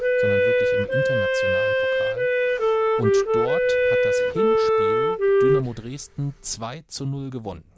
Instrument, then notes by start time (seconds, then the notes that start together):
clarinet
0.00 B4
0.88 C5
2.16 B4
2.59 A4
3.02 G4
3.25 A4
3.46 B4
4.34 A4
5.18 G4